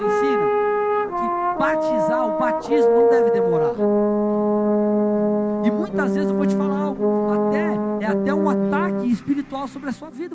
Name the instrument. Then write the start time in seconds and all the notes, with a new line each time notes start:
trombone
0.00 G#4
1.08 F4
1.56 D#4
2.66 A#3
3.74 G#3
5.88 G3
6.95 G#3
8.02 G3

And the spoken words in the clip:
ensina? Que batizar, o batismo não deve demorar. E muitas vezes eu vou te falar algo, até é até um ataque espiritual sobre a sua vida